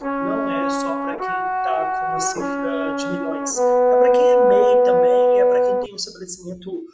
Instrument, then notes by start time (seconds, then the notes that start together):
trombone
0.00 C#4
1.18 F#4
2.39 C#4
3.53 B3